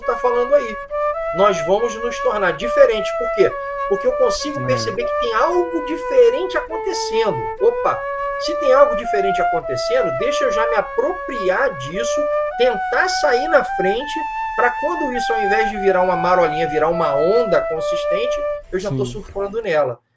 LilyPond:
\new Staff \with { instrumentName = "flute" } { \time 4/4 \tempo 4 = 103 cis''4. d''8 e''4 cis''4~ | cis''8 d''8 e''4 cis''4 d''8 cis''8~ | cis''8 d''8 cis''8 b'2 a'8~ | a'4 b'8 cis''4 d''4 f''8~ |
f''8 e''4 d''4 cis''4.~ | cis''8 d''4 fis''2 g''8 | a''2 g''4 fis''4~ | fis''4 e''4. d''4. | }